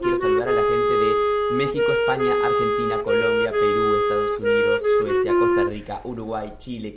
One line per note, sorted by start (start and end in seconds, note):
0.00 0.18 F4
0.18 0.40 F#4
0.44 1.74 G#4
1.74 2.16 A#4
2.16 3.04 G#4
3.05 3.49 A#4
3.50 4.38 G#4
4.41 4.81 A#4
4.81 5.03 G#4
5.05 5.25 F#4
5.25 5.69 F4